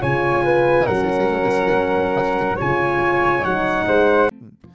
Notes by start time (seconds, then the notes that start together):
0.00 C#3 F4 C#5 G#5
0.44 B4
0.85 F#3 C#4 A#4 F#5
2.55 C#3 F4 C#5 G#5
3.43 F#3 D#4 F#5
3.87 G#3 C5